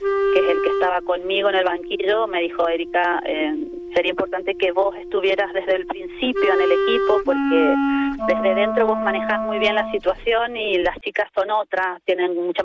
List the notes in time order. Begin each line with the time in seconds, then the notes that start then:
0.00 G4
0.89 F4
6.32 G4
7.24 C#4
8.18 A3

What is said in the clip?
que es el que estaba conmigo en el banquillo, me dijo, Erika, eh, sería importante que vos estuvieras desde el principio en el equipo porque desde dentro vos manejás muy bien la situación y las chicas son otras, tienen mucha